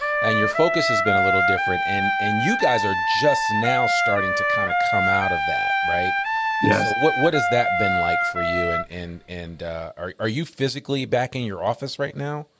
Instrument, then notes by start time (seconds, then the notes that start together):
trumpet
0.00 D5
0.54 E5
1.05 F5
1.57 G5
2.59 A5
3.64 F5
4.15 D5
4.69 F5
5.21 G5
6.24 A5
6.78 G5
7.33 F5
8.34 E5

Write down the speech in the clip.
and your focus has been a little different, and and you guys are just now starting to kind of come out of that, right? And yes. so what what has that been like for you? And and and uh, are are you physically back in your office right now?